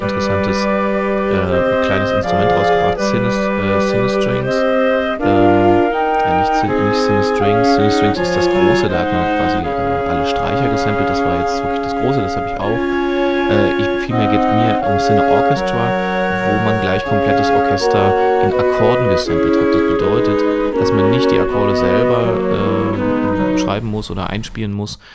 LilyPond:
<<
  \new Staff \with { instrumentName = "flute" } { \time 4/4 \tempo 4 = 81 d''2 dis''4 f''4 | d''2 dis''4 f''4 | g''4 gis''4 f''8 fis''8 gis''4 | fis''4 f''2.~ |
f''4 gis''2 fis''4 | f''4 fis''2 f''4 | fis''4 dis''4 cis''4 b'4 | cis''4 dis''4 cis''4 b'4 | }
  \new Staff \with { instrumentName = "clarinet" } { \time 4/4 b'2 c''4 d''4 | b'2 c''4 ais'4~ | ais'4 gis'2 cis''4 | c''4 gis'2.~ |
gis'4 cis''2 dis''4 | cis''1~ | cis''4 b'4 gis'2 | fis'2~ fis'8 e'8 dis'4 | }
  \new Staff \with { instrumentName = "viola" } { \time 4/4 g'2. gis'4 | g'2. f'4 | dis'2 cis'8 dis'8 f'4 | dis'4 cis'2.~ |
cis'4 f'2 dis'4 | gis'4 ais'2 gis'4 | fis'2 e'4 dis'4 | cis'4 b4 ais4 b8 dis'8 | }
  \new Staff \with { instrumentName = "bassoon" } { \time 4/4 g2 c'4 f4 | g2 c'4 d'4 | dis'4 c'4 cis'4 f8 fis8 | gis4 cis2.~ |
cis4 cis'2 c'4 | cis'4 fis2 cis'4 | ais4 b4 cis'4 gis4 | ais4 b4 fis4 gis8 fis8 | }
>>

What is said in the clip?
interessantes äh, kleines Instrument rausgebracht, äh, Sinistrings. Ähm, ja, nicht, Sin nicht Sinistrings. Sinistrings ist das große, da hat man quasi äh, alle Streicher gesampelt. Das war jetzt wirklich das große, das habe ich auch. Äh, ich, vielmehr geht es mir um Cine Orchestra, wo man gleich komplettes Orchester in Akkorden gesampelt hat. Das bedeutet, dass man nicht die Akkorde selber äh, schreiben muss oder einspielen muss,